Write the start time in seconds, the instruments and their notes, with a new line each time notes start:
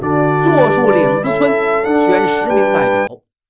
0.00 tuba D3, trombone D4, horn F#4, trumpet D5
0.62 tuba G3, horn B4
1.21 tuba C#4, trombone E4, horn A4, trumpet E5
1.84 trombone D4, tuba D4, trumpet F#5
2.46 tuba G3, horn B4, trumpet G5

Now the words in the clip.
坐树岭子村选十名代表，